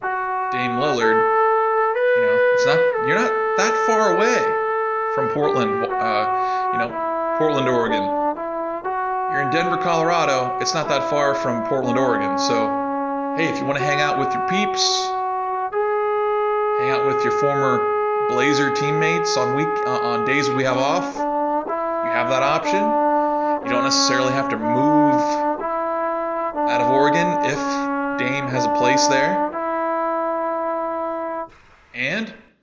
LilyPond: \new Staff \with { instrumentName = "trombone" } { \time 4/4 \tempo 4 = 61 fis'4 a'4 b'4 a'4~ | a'4. g'8 fis'4 e'4 | d'8 e'8 fis'2 e'4 | cis'2 fis'2 |
gis'1~ | gis'4 cis'8 d'8 e'4 d'4 | cis'4 d'4 e'4 d'4 | cis'4 d'4 e'2 | }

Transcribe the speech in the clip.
Dame Lillard, you know, it's not you're not that far away from Portland, uh, you know, Portland, Oregon. You're in Denver, Colorado. It's not that far from Portland, Oregon. So, hey, if you want to hang out with your peeps, hang out with your former Blazer teammates on week uh, on days we have off, you have that option. You don't necessarily have to move out of Oregon if Dame has a place there. And